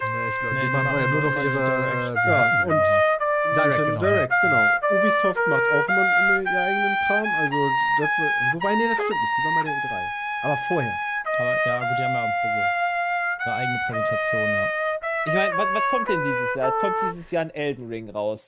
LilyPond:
\new Staff \with { instrumentName = "trumpet" } { \time 4/4 \tempo 4 = 112 c''1 | f''4 dis''4 d''4. dis''8 | f''4 d''4 ais'4 f''4 | g''4. gis''8 ais''4 gis''4 |
ais''8. gis'16 ais''4 gis''2~ | gis''4 dis''4 f''2~ | f''4 fis''4 dis''2 | e''8 dis''8 cis''4 b'4 a'4 | }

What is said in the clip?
Ne, ich glaube, Nee, die, die machen ja nur noch ihre, Direct. äh, wie Ja, heißen die denn und- nochmal? Nintendo Direct, genau. Direct, genau. Ubisoft macht auch immer, immer ihren eigenen Kram. Also, das, wird- wobei, nee, das stimmt nicht. Die waren bei der E3. Aber vorher. Aber ja, gut, die haben ja Also, ihre eigene Präsentation, ja. Ich meine, was, kommt denn dieses Jahr? Es kommt dieses Jahr ein Elden Ring raus.